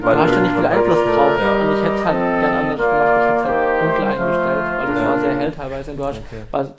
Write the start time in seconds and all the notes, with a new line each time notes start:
0.00 A#2 D4 F4 A#4
0.69 A#3 F4 A#4 D5
1.05 A3
1.39 G3 G4 D#5
2.05 F3 C4 A4
2.76 A#3 F4 D5
3.43 D#3 G4 C5
3.80 A3
3.97 G3
4.16 F3 A3 F4
4.79 A#2 D4 A#4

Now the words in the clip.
weil da hast du nicht viel Einfluss drauf. Hat. Ja. Und ich hätte es halt gern anders gemacht. Ich hätte es halt dunkler eingestellt, weil das Ja. war sehr hell teilweise. Und du hast Okay.